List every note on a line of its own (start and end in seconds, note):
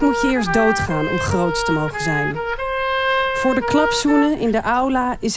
0.00 0.32 A#4
0.35 0.45 G#4
0.45 0.87 G4
0.89 1.29 C5
1.29 1.92 A#4
1.92 2.34 G#4
2.35 2.56 A#4
2.57 3.60 C5
3.60 4.03 A#4
4.07 4.28 A4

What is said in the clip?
moet je eerst doodgaan om groot te mogen zijn. Voor de klapzoenen in de aula is